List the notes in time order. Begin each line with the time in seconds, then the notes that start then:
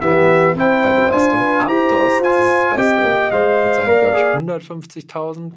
0.00 E3 B3 G4 E5
0.54 C4 E4 C5 G5
1.11 D4 F4 G#5
1.37 B4
1.66 E4 G4 C5 A#5
2.20 F4 G#5
2.74 C4 G4 D#5 G5
3.02 A#3
3.30 G#3 C5 F5
3.85 A#3 A#4 D5
4.13 G#4